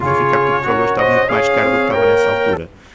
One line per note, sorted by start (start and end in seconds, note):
0.00 0.66 C#3
0.00 0.62 F4
0.00 0.66 G#4
0.00 0.97 C#5
0.62 1.61 C#4
0.62 1.27 F#4
0.62 0.97 A#4
0.97 1.28 C5
0.97 1.28 D#5
1.28 1.92 G#4
1.28 2.57 C#5
1.28 1.91 F5
1.61 1.93 C4
1.91 2.57 A#3
1.91 2.57 A#4
1.91 2.56 G5